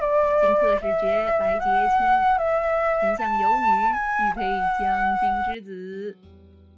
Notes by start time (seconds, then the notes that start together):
0.00 D5
0.81 E5
1.59 F#5
2.38 E5
3.18 A5
3.93 G#5
4.36 F#5